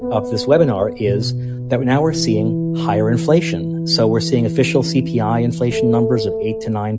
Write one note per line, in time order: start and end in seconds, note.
0.00 1.03 B3
1.05 2.07 B2
2.07 5.69 E3
5.70 6.73 A3